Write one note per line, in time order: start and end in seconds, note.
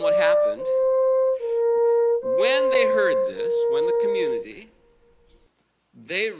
0.00 0.56 D5
0.57 1.39 C5
1.39 2.21 A#4
2.21 3.33 C5
3.35 4.46 A#4